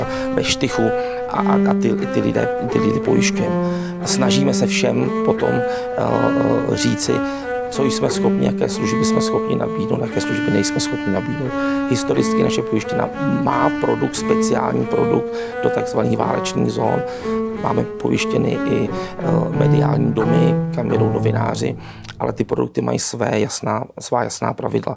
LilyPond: \new Staff \with { instrumentName = "double bass" } { \time 4/4 \tempo 4 = 89 c'4 b4 g4 c'8 b8 | a8 g8 f4 g4. a8 | b4 cis'4 d'8 cis'8 b8 a8 | g4 a2 d'4~ |
d'4 cis'4 a4 b8 cis'8 | d'4 a4 ais4 b4 | fis4 b8 a8 gis4 a8 cis'8 | fis8 e8 d4 e4 a,4 | }